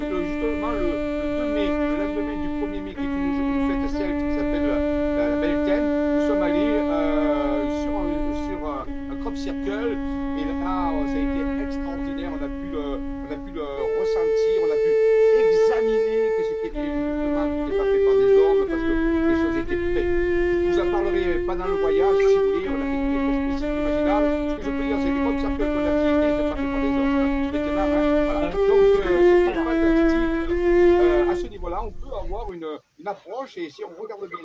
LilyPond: \new Staff \with { instrumentName = "viola" } { \time 4/4 \tempo 4 = 61 d'2. cis'4 | d'1~ | d'4 cis'2.~ | cis'2 a'2~ |
a'4 d'4 g'4 e'4 | f'2 g'4 cis'4 | d'4 cis'4 d'4 cis'4 | d'4 g'8 f'8 e'4 f'4 | }